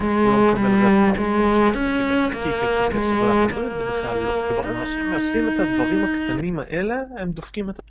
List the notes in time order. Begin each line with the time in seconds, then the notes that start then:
0.00 G#3
0.56 G3
1.17 G#3
1.73 C#4
2.32 A#3
2.91 G#3
3.51 A#3
4.63 D#4